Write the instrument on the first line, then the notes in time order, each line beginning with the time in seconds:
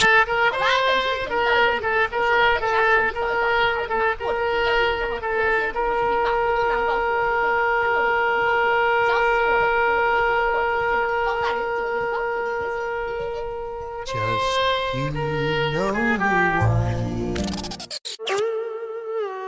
oboe
0.00 A4
0.27 A#4
0.52 C5
1.29 A#4
1.81 A4
2.11 A#4
2.60 A4
3.14 A#4
3.88 A4
4.19 A#4
5.21 A4
5.74 A#4
14.06 C5
15.14 A#4
15.93 G#4
16.18 G4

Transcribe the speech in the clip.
好啦，本期的节目到这里就结束了，赶紧拿出手机扫一扫这个二维码，或者添加微信账号“和谐顾问视频”，把互动答案告诉我，也可以把看到的囧文告诉我。想要私信我的就搜我的微博，我就是那包大人九一的包，每天更新，明天见。Just you know why.